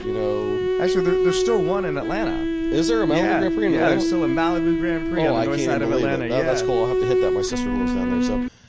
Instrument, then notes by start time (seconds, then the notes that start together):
viola
0.00 F#4
2.00 E4
6.47 F#4
7.50 B3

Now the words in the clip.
You know, actually, there, there's still one in Atlanta. is there a Malibu yeah, Grand Prix in yeah, Atlanta? there's still a Malibu Grand Prix oh, on the I north side of Atlanta. it. Oh, yeah, that's cool. I'll have to hit that. My sister lives down there. So,